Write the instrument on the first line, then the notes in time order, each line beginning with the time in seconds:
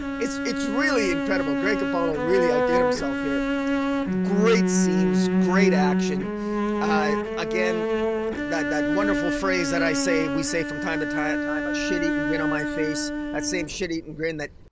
cello
0.00 C#4
2.15 B3
3.00 C#4
4.06 F#3
6.22 G#3
7.24 A3
8.36 D4
9.41 C#4
10.45 D4